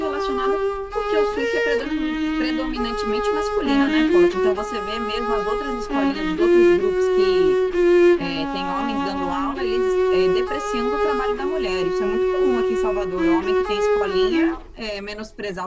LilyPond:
\new Staff \with { instrumentName = "viola" } { \time 4/4 \tempo 4 = 132 g'2 gis'4 ais'4 | dis'2 gis'2 | cis'8 dis'8 f'8 fis'8 gis'2~ | gis'4 cis'8 dis'8 f'4 fis'4~ |
fis'4 f'4 cis'2~ | cis'4 fis'2 gis'4~ | gis'4 fis'2.~ | fis'4 e'8 fis'8 gis'4 fis'8 e'8 | }